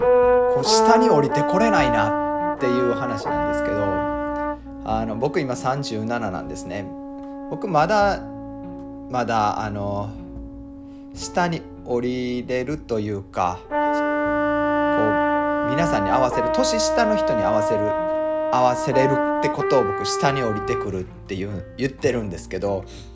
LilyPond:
\new Staff \with { instrumentName = "trombone" } { \time 4/4 \tempo 4 = 92 b4 a4 d'2 | cis'4 d'2 cis'4~ | cis'1~ | cis'1~ |
cis'1~ | cis'4 d'2.~ | d'4 dis'2.~ | dis'4 d'4 g'2 | }